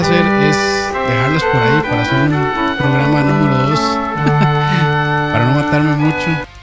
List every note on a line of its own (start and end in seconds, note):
0.00 0.89 G3
0.00 1.36 G4
0.00 0.93 B4
0.00 0.93 D5
0.92 1.37 C4
0.92 1.82 C5
0.92 1.39 E5
1.37 1.59 B3
1.37 1.85 A4
1.37 1.83 F#5
1.59 1.82 A3
1.82 2.06 B3
1.82 2.06 D4
1.82 2.29 B4
1.82 2.29 G5
2.06 2.27 C#4
2.06 2.29 E4
2.27 2.50 D4
2.27 2.52 F#4
2.27 2.76 A4
2.27 3.24 F#5
2.52 2.76 C#4
2.52 2.76 E4
2.76 2.97 B3
2.76 3.69 D4
2.76 3.69 B4
2.97 3.20 A3
3.24 3.69 G3
3.24 4.16 E5
3.69 4.15 A3
3.69 4.15 C#4
3.69 6.00 A4
4.15 5.53 D3
4.15 6.44 D4
4.15 5.98 F#5
5.54 5.99 D4
5.98 6.44 B3
5.98 6.44 B4
5.98 6.44 G#5